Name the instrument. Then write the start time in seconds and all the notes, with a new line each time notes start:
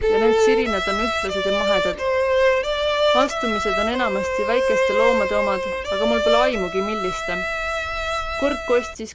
violin
0.01 A4
0.65 E5
1.29 D5
1.98 C5
2.63 D5
3.29 E5
3.92 C5
5.84 D5
6.52 E5